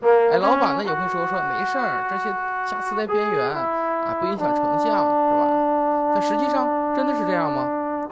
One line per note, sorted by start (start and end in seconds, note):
0.02 0.40 A#3
0.40 0.84 C#4
0.86 3.05 F#4
3.08 3.52 G#4
3.53 4.37 E4
4.37 8.10 D4